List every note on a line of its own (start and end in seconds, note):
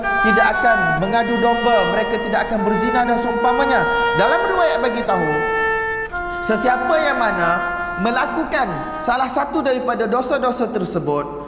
0.02 0.51 G4
0.51 1.00 F#4
1.00 2.52 A#4
2.57 3.03 A4
3.03 5.07 A#4
5.07 6.09 A4
6.10 8.64 F4
8.64 9.13 D#4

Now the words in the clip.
tidak akan mengadu domba. Mereka tidak akan berzina dan seumpamanya. Dalam riwayat bagi tahu sesiapa yang mana melakukan salah satu daripada dosa-dosa tersebut